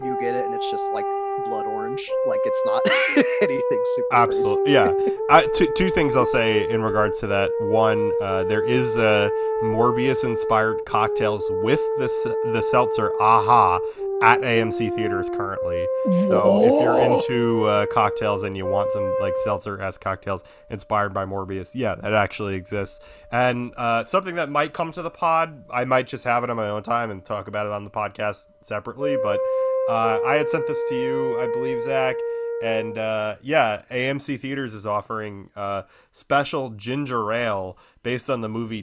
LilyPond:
\new Staff \with { instrumentName = "horn" } { \time 4/4 \tempo 4 = 58 g'2 c''4 b'4 | g'4 a'2 ais'4 | a'2~ a'8 gis'8 a'4~ | a'4. g'8 f'4 c''4 |
ais'2 c''4 d''4~ | d''1~ | d''1 | c''4 ais'2. | }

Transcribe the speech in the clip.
You get it, and it's just like blood orange. Like it's not anything super. Absolutely, yeah. Two two things I'll say in regards to that. One, uh, there is a Morbius inspired cocktails with the the seltzer Aha at AMC theaters currently. So if you're into uh, cocktails and you want some like seltzer s cocktails inspired by Morbius, yeah, that actually exists. And uh, something that might come to the pod, I might just have it on my own time and talk about it on the podcast separately. But uh, I had sent this to you, I believe, Zach. And uh, yeah, AMC Theaters is offering uh, special ginger ale based on the movie